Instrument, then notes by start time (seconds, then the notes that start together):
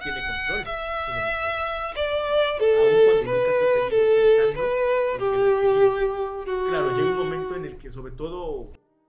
violin
0.00 F#5
0.65 E5
1.95 D5
2.59 A4
3.25 B4
3.89 A4
4.55 B4
5.18 G4
6.45 F#4